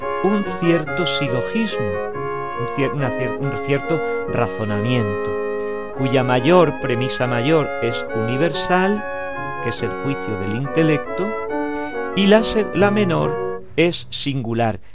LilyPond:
<<
  \new Staff \with { instrumentName = "trumpet" } { \time 4/4 \tempo 4 = 141 cis''4. dis''8 f''4 dis''4~ | dis''4 cis''2 dis''4 | f''2 dis''2~ | dis''2 f''8 fis''8 gis''4~ |
gis''4 f''2 fis''4 | a''4 gis''2 fis''4~ | fis''4 d''4 e''4 fis''4~ | fis''8 e''8 d''2 cis''4 | }
  \new Staff \with { instrumentName = "horn" } { \time 4/4 gis'4 ais'8 c''8 cis''4. ais'8 | c''4 gis'4 ais'4 gis'4~ | gis'4 ais'2 gis'4~ | gis'1 |
c''4 cis''2.~ | cis''2~ cis''8 b'8 ais'4~ | ais'4 b'4 a'2 | fis'2 f'4 fis'4 | }
  \new Staff \with { instrumentName = "trombone" } { \time 4/4 f'4 fis'4 gis'4 ais'4 | gis'8 fis'8 f'2 dis'4 | cis'2. c'4~ | c'2 cis'4 dis'4 |
gis'2. cis'4 | fis'2 f'4 cis'4~ | cis'4 fis'4 e'4 d'4 | cis'4 fis4 gis4 ais4 | }
  \new Staff \with { instrumentName = "tuba" } { \time 4/4 cis'4 fis4 cis4 fis4 | gis4 cis4 ais4 c'4 | cis'4 ais4 fis4 gis4~ | gis2 cis'4 c'4 |
gis4 cis'4. b8 a8 gis8 | fis4 cis'4 cis4 fis4~ | fis4 b4 cis'4 d'4 | ais4 b4 b,4 fis4 | }
>>